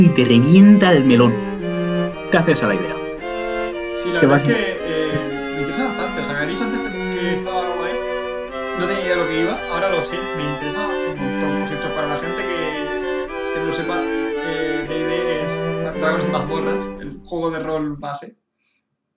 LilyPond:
<<
  \new Staff \with { instrumentName = "violin" } { \time 4/4 \tempo 4 = 113 c''2. d''4 | dis''2 f''4 d''4~ | d''4 dis''4 f''2 | fis''2 d''2 |
e''4 fis''4 g''4 a''4~ | a''4 g''2 a''4~ | a''4 g''2 fis''4 | d''2 c''4 b'4 | }
  \new Staff \with { instrumentName = "violin" } { \time 4/4 g'4 gis'2. | ais'2 c''4 ais'4~ | ais'4 gis'2. | fis'4 ais'4 b'2 |
c''2 d''4 e''4 | d''8 c''8 b'4 d''4 e''4 | d''8 c''8 b'4 a'2 | b'2 a'4 g'4 | }
  \new Staff \with { instrumentName = "viola" } { \time 4/4 dis'2. f'4 | g'2 f'2~ | f'4 dis'4 cis'4 b4 | cis'4 fis'2. |
g'4 a'4 g'2 | fis'4 d'4 g'2 | fis'4 g'4 e'4 d'8 e'8 | fis'4 g'4 d'2 | }
  \new Staff \with { instrumentName = "cello" } { \time 4/4 c'8 ais8 gis4 g4 f4 | dis2 a4 ais4~ | ais4 c'4 cis'4 gis4 | ais4 fis4 b2 |
c'4 b8 a8 b4 c'4 | d'4 g4 b4 c'4 | d'4 e'4 cis'4 d'4 | b4 e4 fis4 g4 | }
>>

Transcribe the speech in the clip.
y te revienta el melón. Te haces a la idea. Sí, la verdad es que eh, me interesa bastante. O sea, me habéis dicho antes que, que estaba guay. No tenía idea de lo que iba. Ahora lo sé. Me interesa un montón. Por cierto, para la gente que, que no lo sepa, eh, D&D es Dragones y Mazmorras, el juego de rol base.